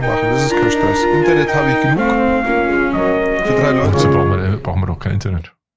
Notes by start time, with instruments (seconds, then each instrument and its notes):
0.00 double bass D#4, viola D#4, horn A#4, trumpet G5
0.48 double bass D4, viola F4, trumpet A#5
0.72 viola D#4
1.01 viola F4
1.23 trumpet G#5
1.45 double bass D#4, viola D#4, trumpet G5
1.94 double bass A3, viola C4, horn C5, trumpet F5
2.45 double bass A#3, viola C#4, horn F4
2.68 double bass G#3
2.92 double bass F#3, horn A#4, trumpet D#5
3.41 double bass G#3, viola C4, horn G#4
3.66 horn F#4
3.91 double bass C#3, viola G#3, horn F4, trumpet C#5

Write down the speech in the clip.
machen. Das ist kein Stress. Internet habe ich genug. Für drei Leute. Wozu brauchen wir, brauchen wir doch kein Internet.